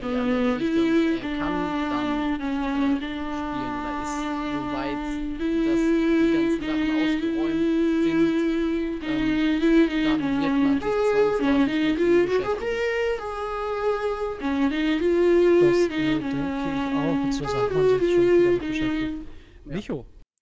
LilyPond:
\new Staff \with { instrumentName = "viola" } { \time 4/4 \tempo 4 = 100 b4 e'4 d'2 | cis'4 d'2.~ | d'4 e'2 dis'4 | e'2. dis'4 |
e'8 dis'8 cis'4 gis'4 cis'8 dis'8 | f'8 fis'16 gis'16 ais'4 gis'2 | cis'8 dis'8 f'4. dis'8 cis'4~ | cis'4 gis'8 fis'8 f'4 dis'4 | }